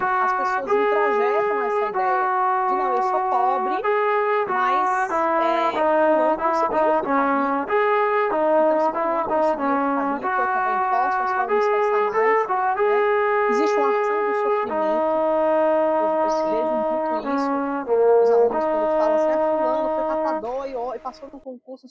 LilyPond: \new Staff \with { instrumentName = "trombone" } { \time 4/4 \tempo 4 = 94 fis'4 gis'2 fis'4~ | fis'2 gis'4 fis'4 | e'4 dis'4 e'8 dis'8 cis'4 | gis'4 dis'4 e'8 dis'8 cis'4 |
fis'2 gis'4 a'8 fis'8 | gis'2. dis'4~ | dis'2. cis'4 | ais4 dis'2. | }